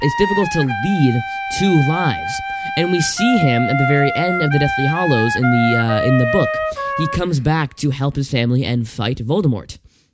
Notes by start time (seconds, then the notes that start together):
0.00 A#5
0.42 G#5
0.67 G5
3.16 F5
4.50 G5
4.94 G#5
5.41 F5
5.87 D#5
6.75 C#5